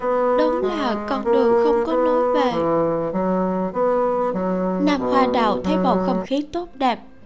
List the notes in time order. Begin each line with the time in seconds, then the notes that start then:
0.00 B3
0.61 G#3
1.24 A#3
1.88 B3
2.50 E3
3.12 F#3
3.72 B3
4.33 F#3
4.97 B2
5.63 F#3